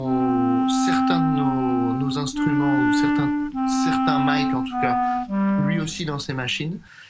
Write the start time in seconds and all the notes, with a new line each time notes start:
0.00 C4
2.33 D4
3.51 C4
4.68 B3
5.26 G3